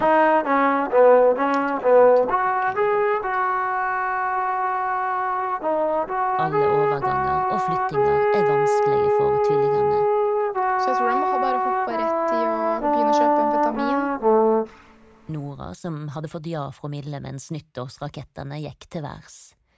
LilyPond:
\new Staff \with { instrumentName = "trombone" } { \time 4/4 \tempo 4 = 131 dis'4 cis'4 b4 cis'4 | b4 fis'4 gis'4 fis'4~ | fis'1~ | fis'16 dis'4 fis'4 gis'4 fis'8.~ |
fis'4~ fis'16 gis'2~ gis'8.~ | gis'2. fis'4~ | fis'2 e'2 | d'2 cis'4 a4 | }